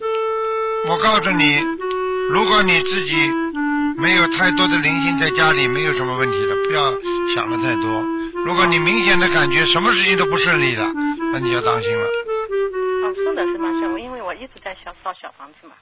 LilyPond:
\new Staff \with { instrumentName = "clarinet" } { \time 4/4 \tempo 4 = 137 a'2. d'8 e'8 | fis'2. e'4 | d'4 e'4 d'4 cis'4 | fis'2 g'2 |
f'4 e'2 f'4~ | f'2. g'4 | f'8 e'8 d'8 e'8 f'8 a'8 ais'4 | a'8 g'8 fis'4 g'8 f'8 e'4 | }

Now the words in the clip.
我告诉你，如果你自己没有太多的灵性在家里，没有什么问题的，不要想的太多。如果你明显的感觉什么事情都不顺利的，那你要当心了。哦，顺的是蛮顺，因为我一直在烧烧小房子嘛。